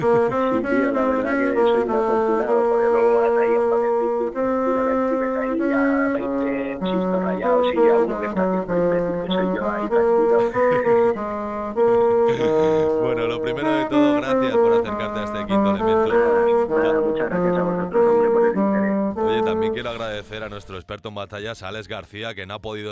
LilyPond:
\new Staff \with { instrumentName = "bassoon" } { \time 4/4 \tempo 4 = 97 ais8 c'8 cis'8 c'8 cis'8 ais8 a4 | ais2. c'4~ | c'4 cis'4 cis4 fis4 | b8 ais8 gis8 fis8 f4 fis8 gis8 |
ais4 b8 ais8 gis4 ais4 | dis2 dis'8 d'8 c'8 ais8 | gis4 g8 a8 ais4 dis4 | f4 ais4 g4 a4 | }